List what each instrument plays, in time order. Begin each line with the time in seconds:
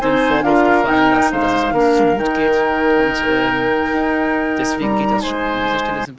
0.00 bassoon C4, clarinet D#4, oboe C5, flute G#5
0.42 bassoon D4, clarinet F4, oboe A#4, flute F5
0.84 clarinet D#4, bassoon D#4, flute G5
1.31 bassoon G#3, oboe C5, flute F5
1.72 bassoon A#3, clarinet D4, oboe A#4
2.16 bassoon D#3, clarinet D#4, flute G5
3.92 bassoon D#4
4.80 bassoon G3, flute A#5
5.21 bassoon G#3, oboe C5, flute G#5